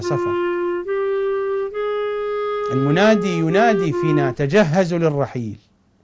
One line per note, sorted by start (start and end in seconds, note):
0.00 0.84 F4
0.84 1.71 G4
1.71 3.45 G#4
3.47 3.89 G4
3.89 4.32 F4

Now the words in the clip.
سفر. المنادي ينادي فينا تجهزوا للرحيل.